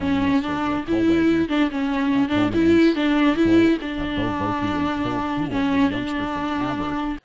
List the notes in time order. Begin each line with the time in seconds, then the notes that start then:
0.00 C#4
0.42 D4
0.87 E4
1.48 D4
1.71 C#4
2.28 D4
2.54 E4
2.95 D4
3.36 E4
3.81 D4
5.50 C#4
5.90 D4